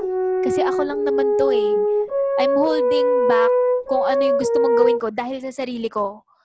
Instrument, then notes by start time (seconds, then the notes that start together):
horn
0.00 F#4
0.90 G#4
2.08 C#5
2.65 B4
3.86 C#5
4.41 A#4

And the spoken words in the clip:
Kasi ako lang naman to eh. I'm holding back kung ano yung gusto mong gawin ko dahil sa sarili ko.